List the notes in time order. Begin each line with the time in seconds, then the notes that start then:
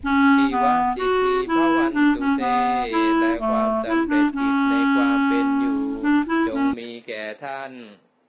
0.03 C#4
0.50 B3
0.96 F#4
1.46 E4
1.92 D4
2.18 C#4
2.38 B3
2.89 E4
3.38 A3
3.86 E4
4.06 D4
4.33 C#4
6.00 D4
6.25 E4
6.50 C#4